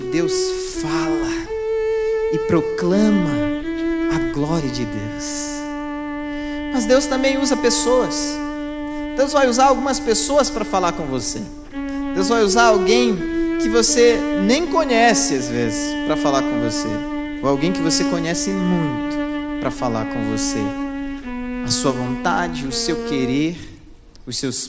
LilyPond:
\new Staff \with { instrumentName = "viola" } { \time 4/4 \tempo 4 = 82 fis'4 e'4 a'2 | d'4 e'4 d'2~ | d'1~ | d'1 |
cis'4 fis'4 e'4 d'4 | cis'4 d'2. | cis'4 d'2 cis'4~ | cis'4 b2 ais4 | }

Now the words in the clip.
Deus fala e proclama a glória de Deus. Mas Deus também usa pessoas. Deus vai usar algumas pessoas para falar com você. Deus vai usar alguém que você nem conhece às vezes para falar com você, ou alguém que você conhece muito para falar com você. A sua vontade, o seu querer, os seus